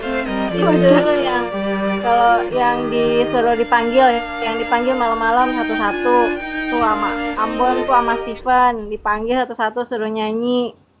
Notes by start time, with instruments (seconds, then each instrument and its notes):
0.00 cello A3, viola C4, violin C5 F5
0.25 cello G3, violin A#4 D#5
0.50 cello F3, viola F4, violin A4 D5
0.75 violin D#5
1.00 cello A#3, violin A#4 D5
1.50 cello G3, viola G4
2.01 cello A#3, viola G#4
2.27 viola F4
2.50 cello D#3, viola G4, violin D#5
3.51 cello A#3, viola D4, violin F5
5.38 viola D#4, cello D#4, violin G5
5.87 cello D4, viola F4, violin G#5
6.36 viola D#4, cello D#4, violin G5
6.88 cello A#3, viola D4, violin F5
7.36 cello C4, viola D#4, violin D#5
7.63 viola F4, violin A4
7.87 cello A#3, viola G4, violin A#4